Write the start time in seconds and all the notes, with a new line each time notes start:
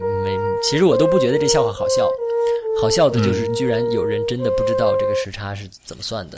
0.00 A#4
0.87 C5
1.28 A#4
1.76 C5
2.18 A#4
2.61 A4
3.07 A#4
4.38 C5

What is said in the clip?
没，其实我都不觉得这笑话好笑。好笑的就是，居然有人真的不知道这个时差是怎么算的。